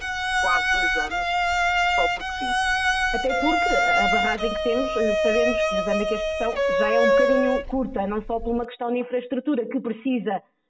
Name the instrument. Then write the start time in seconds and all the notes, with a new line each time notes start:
violin
0.00 F#5
1.10 F5
2.20 F#5
3.28 F5
4.37 D#5
6.55 C#5